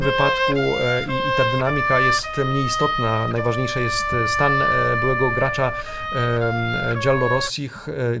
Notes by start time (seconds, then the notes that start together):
0.01 C5
0.55 F5
1.08 C5
1.65 D5
2.22 D#5
3.37 D5
5.84 D#5
6.40 F5
6.94 C#5